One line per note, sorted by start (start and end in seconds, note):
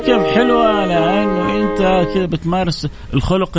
0.00 0.93 D#3
0.00 2.28 D#4
0.00 0.89 G4
0.00 0.91 D#5
0.89 2.29 G#3
0.89 2.26 G#4
0.89 2.28 C5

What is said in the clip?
كيف حلوة لأنه أنت كذا بتمارس الخلق